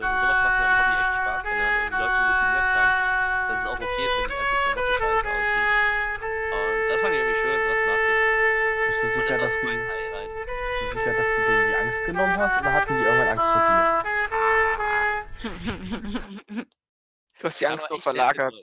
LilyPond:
\new Staff \with { instrumentName = "oboe" } { \time 4/4 \tempo 4 = 126 fis'2. gis'4 | fis'1 | b'4 cis''4 b'8 a'8 gis'4~ | gis'4 a'2.~ |
a'1~ | a'2 b'4 a'4~ | a'4. g'8 fis'8 g'8 a'4 | e'4. gis'8 a'4 gis'4 | }